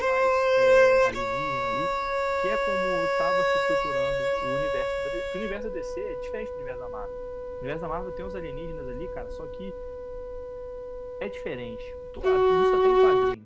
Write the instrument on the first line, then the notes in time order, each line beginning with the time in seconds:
violin
0.00 C5
1.14 C#5
5.56 B4
12.23 F#4